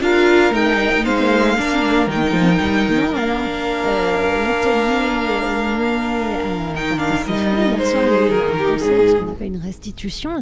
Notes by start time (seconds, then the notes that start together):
0.00 D4 F4 A#4 F5
0.52 D#4 G5
1.04 G#3 C5 F5
1.57 A#3 D4 A#4
2.07 D#3 D#4 G5
2.31 F3
2.60 G3
2.87 D#3
3.12 A#3 D4 F5
6.74 D#3 D#4 G5
6.97 D4 F5
7.25 G3 D#4 D#5
7.77 G#3 C5
8.02 G#4
8.28 D#3 A#4
8.58 G4
8.79 G#2 G#4